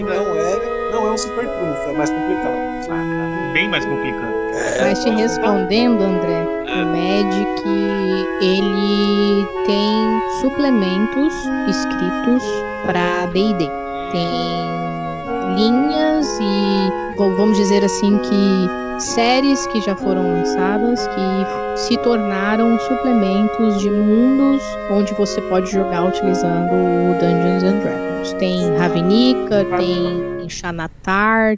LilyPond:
<<
  \new Staff \with { instrumentName = "flute" } { \time 4/4 \tempo 4 = 63 dis''4. e''8 fis''4 gis''4~ | gis''4 fis''4 e''4 fis''4 | gis''2 a''4 gis''4~ | gis''2 f''2 |
fis''4 gis''4 ais''4 gis''4~ | gis''4 fis''2 f''4~ | f''4 dis''2 f''4~ | f''4 dis''2 cis''4 | }
  \new Staff \with { instrumentName = "viola" } { \time 4/4 b'1~ | b'4. a'8 gis'4 b'4~ | b'4 cis''2. | dis''4 c''4 cis''2~ |
cis''4 b'4 ais'4 dis''4 | cis''4 gis'4 c''4 cis''4~ | cis''4 c''2 gis'4 | ais'2 gis'8 fis'8 f'4 | }
  \new Staff \with { instrumentName = "clarinet" } { \time 4/4 gis'2 dis'4 e'4~ | e'4 dis'4 e'4 fis'4 | e'8 fis'8 gis'4 fis'4 f'4 | dis'4 gis'2. |
cis'4 f'4 fis'2 | f'4 dis'4 gis'2~ | gis'2~ gis'8 fis'8 f'8 dis'8 | cis'2 c'4 gis4 | }
  \new Staff \with { instrumentName = "tuba" } { \time 4/4 gis8 ais8 b8 cis'8 dis'8 b8 e8 fis8 | gis8 a8 b4 cis'4 dis'4 | e'4 f'4 fis'4 cis'4 | c'4 gis4 cis'4 b4 |
ais4 gis4 fis4 b4 | cis'4 c'4 gis4 cis'4~ | cis'4 gis2 cis'8 c'8 | ais8 gis8 fis4 gis4 cis4 | }
>>